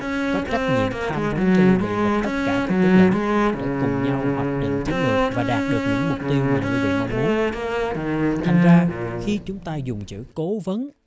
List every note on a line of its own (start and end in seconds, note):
0.00 0.44 C#4
0.48 0.91 C4
0.91 1.14 A#3
1.14 1.36 G#3
1.36 1.79 F#3
1.79 2.24 G#3
2.24 2.69 C#4
2.69 3.12 F#3
3.12 3.53 G#3
3.53 4.86 C#3
4.90 5.32 C4
5.32 6.20 C#4
6.20 6.62 C#3
6.62 7.06 C#4
7.10 7.53 A3
7.53 7.95 A#3
7.95 8.39 D#3
8.44 8.88 F3
8.88 9.32 A#2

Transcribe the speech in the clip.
có trách nhiệm tham vấn cho Lưu Bị và tất cả các tướng lĩnh để cùng nhau hoạch định chiến lược và đạt được những mục tiêu mà Lưu Bị mong muốn. Thành ra, khi chúng ta dùng chữ cố vấn